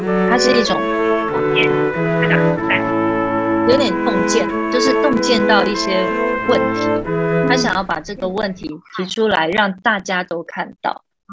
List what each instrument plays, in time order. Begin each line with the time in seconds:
0.00 cello F#3, horn F#4, clarinet A4, trumpet D5
0.33 cello G#3, clarinet B4
0.64 cello A3, horn E4, trumpet C#5, clarinet C#5
0.96 clarinet A4
1.29 cello D3, horn F#4, trumpet B4
1.93 cello E3, horn E4, clarinet G#4
2.28 horn D4
2.56 cello A2, horn C#4, clarinet E4, trumpet A4
3.84 cello G#3, horn B3, trumpet B4
4.50 horn A3, cello A3, trumpet C#5
5.12 cello G#3, horn B3, trumpet B4
5.74 cello A3, horn A3, trumpet C5
6.09 horn B3
6.38 cello A2, horn C4, clarinet A4
6.74 horn D4
7.03 cello E3, horn E4, clarinet G#4, trumpet B4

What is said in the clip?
它是一种。有点洞见，就是洞见到一些问题，他想要把这个问题提出来，让大家都看到。